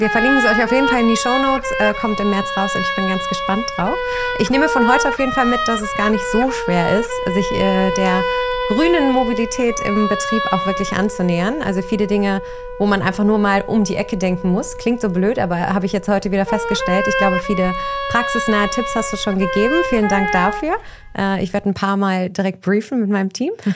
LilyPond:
\new Staff \with { instrumentName = "oboe" } { \time 4/4 \tempo 4 = 93 gis'4 ais'8 cis''4 c''8 cis''4~ | cis''2 b'4 ais'4 | dis''4 cis''8 b'8 ais'4 b'4~ | b'2. cis''4~ |
cis''4 b'2.~ | b'1~ | b'4. ais'8 c''4 cis''4~ | cis''2 c''4 gis'4 | }